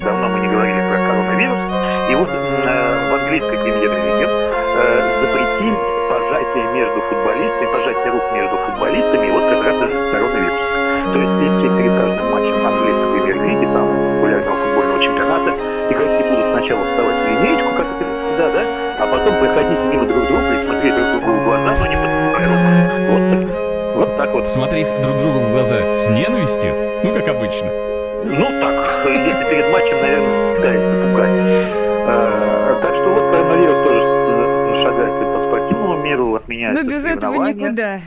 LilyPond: <<
  \new Staff \with { instrumentName = "violin" } { \time 4/4 \tempo 4 = 53 cis''4. dis''8 f''4 dis''4 | f''4 cis''2~ cis''8. dis''16~ | dis''8. f''4 dis''2 cis''16~ | cis''4.~ cis''16 dis''4 f''4 fis''16~ |
fis''4.~ fis''16 f''8 fis''8 gis''4~ gis''16~ | gis''8. dis''2.~ dis''16~ | dis''4 f''2 dis''4~ | dis''8 cis''2.~ cis''8 | }
  \new Staff \with { instrumentName = "horn" } { \time 4/4 ais'4. c''8 cis''4 c''4~ | c''4 ais'2~ ais'8. gis'16~ | gis'4.~ gis'16 ais'4 gis'8 fis'8 f'16~ | f'8. gis'2. ais'16~ |
ais'8. gis'2 cis''4~ cis''16~ | cis''8. c''2.~ c''16~ | c''4 cis''2~ cis''8 c''16 ais'16 | c''4 gis'2. | }
  \new Staff \with { instrumentName = "trombone" } { \time 4/4 fis'2 gis'2 | f'2. fis'8. dis'16~ | dis'8. cis'2 c'4 gis16~ | gis8. f'4 dis'4 cis'4~ cis'16~ |
cis'8. dis'4 cis'8 dis'8 f'8 fis'8 gis'16~ | gis'1~ | gis'2 ais'2 | gis'8 dis'8 f'2. | }
  \new Staff \with { instrumentName = "cello" } { \time 4/4 fis2 cis4 gis4 | a4 ais2~ ais8. c'16~ | c'8. cis'4 fis4 gis4 cis16~ | cis8. cis'4 c'4 b4 ais16~ |
ais8. c'4 cis'4 cis8 dis8 f16~ | f16 fis8 gis2.~ gis16~ | gis4 cis'8 c'8 ais8 gis8 fis4 | gis4 cis2. | }
>>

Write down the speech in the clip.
Давно мы не говорили про коронавирус. И вот э, в английской премьер-лиге э, запретили пожатие между футболистами, пожатие рук между футболистами, вот как раз коронавируса. То есть теперь перед каждым матчем английской премьер-лиги, самого популярного футбольного чемпионата, игроки будут сначала вставать в линеечку, как это всегда, да, а потом проходить мимо друг друга и смотреть друг другу в глаза, но не подавая руку. Вот так. Вот так вот. Смотреть друг другу в глаза с ненавистью? Ну, как обычно. Ну так, если перед матчем, наверное, пытаясь запугать. Э, Так что вот коронавирус тоже с- шагает и по спортивному миру, отменяется Ну, без этого никуда.